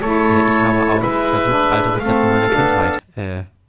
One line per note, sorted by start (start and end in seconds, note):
0.00 1.01 A3
0.00 1.48 E4
0.00 1.01 A4
0.00 1.00 C#5
1.01 2.00 G#3
1.01 2.01 B4
1.01 1.98 E5
1.48 1.97 D4
1.98 2.50 A3
1.98 2.50 C4
1.98 2.99 A4
1.98 2.98 F5
2.50 2.99 B3
2.50 2.99 D4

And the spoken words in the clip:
Äh, ich habe auch versucht, alte Rezepte meiner Kindheit äh,